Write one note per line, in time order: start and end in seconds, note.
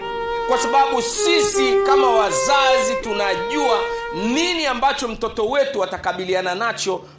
0.00 1.12 A#4
1.16 1.53 G#4
1.53 2.27 G4
2.27 3.02 C5
3.04 4.54 A#4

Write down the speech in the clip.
kwa sababu sisi kama wazazi tunajua nini ambacho mtoto wetu atakabiliana nacho